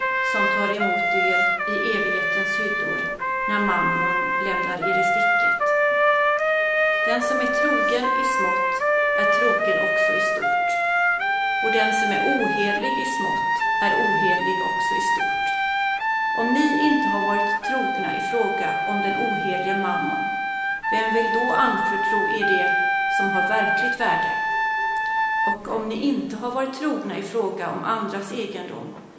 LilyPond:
\new Staff \with { instrumentName = "trumpet" } { \time 4/4 \tempo 4 = 75 c''4 f''4 d''2 | c''2 f''4 d''4 | dis''4 d''4 c''4 d''4 | dis''4 f''4 g''4. gis''8 |
ais''4 a''4 ais''4 g''4 | a''2 g''2~ | g''2 a''2 | g''2 a''2 | }